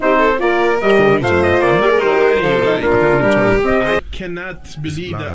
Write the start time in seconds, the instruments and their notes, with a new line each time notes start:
0.00 bassoon C4, horn D#4, violin G4, trumpet C5
0.18 violin A4
0.38 bassoon A#3, horn F4, violin A#4, trumpet D5
0.81 bassoon G3, horn G4, trumpet D#5
1.20 bassoon A3, horn F4, violin C5, trumpet F5
1.42 trumpet D#5
1.61 bassoon A#3, trumpet D5
1.81 horn G4, violin A#4
1.89 horn G#4
1.99 bassoon D#3, horn G4, trumpet C5
2.41 bassoon F3, horn F4, violin A4
2.64 horn D#4
2.80 bassoon A#3, horn D4, violin F4, trumpet A#4
3.21 bassoon G3, violin G4
3.62 bassoon C4, horn C4, trumpet D#5
3.84 horn G#4, violin C5